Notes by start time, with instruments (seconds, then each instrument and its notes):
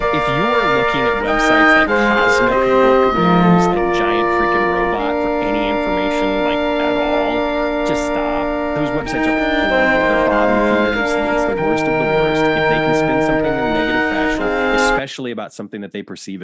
0.00 cello A#3, horn A#4, flute D5, oboe F5
1.24 cello D#4, flute D#5, oboe G5
1.86 cello G#3, horn G#4, flute C5, oboe F5
2.20 cello A#3
2.48 cello C4, horn G4, oboe D#5
3.13 cello F3, horn F4, flute A#4
3.42 flute A4
3.74 cello A#3, flute A#4, oboe D5
4.98 horn D4, oboe F5
9.05 horn D#4, cello D#4, oboe G5
9.39 cello D4
9.69 cello C4, flute C5
10.00 cello A#3
10.30 cello G#3, oboe F5
10.92 cello A#3, horn D4, flute A#4
11.55 cello D#3, horn D#4, oboe G5
13.43 oboe F#5
13.75 cello D#4
14.37 cello C4, flute G#4, oboe F5